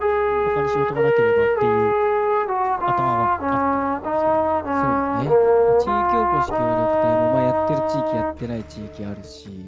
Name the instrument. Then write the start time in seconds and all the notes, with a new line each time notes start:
trombone
0.00 G#4
0.95 A#4
1.56 G#4
2.48 F#4
2.80 F4
3.39 C#4
4.04 D#4
4.64 C#4
5.26 A#3
5.86 F4
6.50 D#4